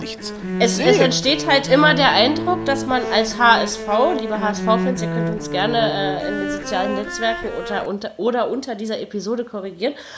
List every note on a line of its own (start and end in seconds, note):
0.00 0.18 A3
0.20 0.41 G#3
0.42 0.81 F#3
0.81 1.23 E3
1.25 1.64 D3
1.64 2.05 E3
2.07 2.89 A2
2.89 3.30 A3
3.31 3.72 G#3
3.72 4.34 A3
4.36 4.54 G3
4.54 4.96 F#3
4.96 5.37 E3
5.38 6.20 D3
6.20 6.61 D4
6.62 7.04 C4
7.04 7.45 F4
7.47 7.86 A#3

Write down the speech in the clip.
nichts. Es, nee. es, entsteht halt immer der Eindruck, dass man als HSV, liebe HSV-Fans, ihr könnt uns gerne äh, in den sozialen Netzwerken unter, unter, oder unter dieser Episode korrigieren,